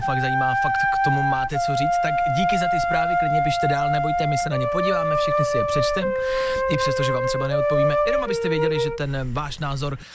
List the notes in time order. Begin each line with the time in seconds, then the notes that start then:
0.00 G5
1.53 F5
4.50 D5
6.00 C5
7.50 D5
8.26 A#4